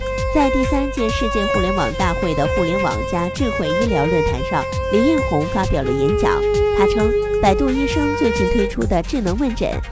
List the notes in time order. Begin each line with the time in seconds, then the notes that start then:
0.00 C5
0.97 C#5
1.92 C5
3.39 C#5
3.62 C5
3.86 A#4
4.36 C5
5.81 G#4
7.74 A#4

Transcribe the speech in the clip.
在第三届世界互联网大会的互联网加智慧医疗论坛上，李彦宏发表了演讲。他称，百度医生最近推出的智能问诊，